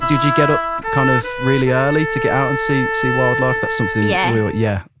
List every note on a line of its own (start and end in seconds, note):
0.00 0.81 E4
0.83 1.23 A4
1.23 1.64 B4
1.65 4.73 A4